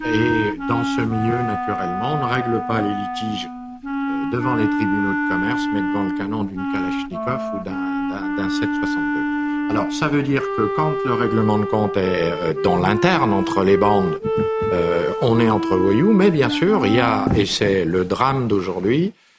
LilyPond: \new Staff \with { instrumentName = "clarinet" } { \time 4/4 \tempo 4 = 110 dis'4 cis'4 b2~ | b2. cis'4 | d'1 | cis'4 a4 cis'4 d'4~ |
d'2. g'4~ | g'2 a'4 g'8 f'8 | e'4 g'4 a'2 | e'2 d'8 c'4. | }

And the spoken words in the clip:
Et dans ce milieu, naturellement, on ne règle pas les litiges euh, devant les tribunaux de commerce, mais devant le canon d'une Kalachnikov ou d'un 762. Alors, ça veut dire que quand le règlement de compte est euh, dans l'interne entre les bandes, euh, on est entre voyous, mais bien sûr, il y a, et c'est le drame d'aujourd'hui,